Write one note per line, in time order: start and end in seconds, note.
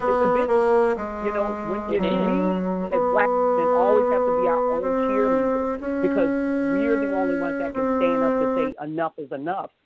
0.00 0.47 B3
0.47 0.95 A#3
0.96 1.93 G#3
1.98 2.90 F#3
2.90 4.81 B3
4.81 5.78 C4
5.80 7.73 C#4
7.73 8.70 C4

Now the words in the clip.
It's a bitch hunt. You know, when it if we as black men always have to be our own cheerleader because we're the only ones that can stand up to say enough is enough.